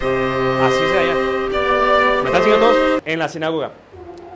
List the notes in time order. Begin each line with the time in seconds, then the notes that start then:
0.00 C3 G4 C5 D#5
0.74 C4
1.51 B3 D5
2.23 A3 C5 D#5
2.63 D#4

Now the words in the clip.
Así sea ya. ¿Me están siguiendo todos? En la sinagoga.